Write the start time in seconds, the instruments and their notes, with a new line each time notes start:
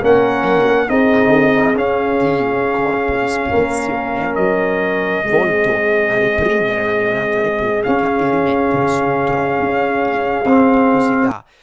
0.00 tuba A#3, trombone C#4, horn A#4, trumpet F#5
0.87 tuba C4, trombone D#4, horn G#4, trumpet D#5
1.75 tuba C#4, trombone C#4, trumpet F5
3.50 tuba A#3, horn A#4
4.35 tuba F#3, trumpet D#5
5.23 tuba G#3, trombone C4, horn G#4
7.83 trombone C#4, tuba C#4, trumpet F5
8.73 tuba C#3
9.59 tuba C#4
10.45 tuba C4, trombone C4